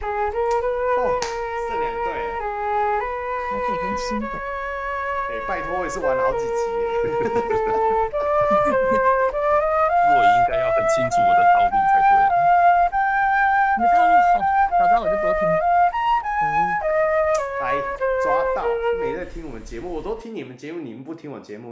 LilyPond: \new Staff \with { instrumentName = "flute" } { \time 4/4 \tempo 4 = 100 gis'8 ais'8 b'4 ais'2 | gis'4 b'2 cis''4~ | cis''2 c''8 ais'4.~ | ais'8 a'4 d''4 c''4 d''8 |
dis''8 f''4 e''4 f''4 g''8~ | g''8 f''4 g''4. f''4 | g''8 f''8 dis''4 f''8 ais''8 gis''4 | dis''4 cis''4 c''4 ais'4 | }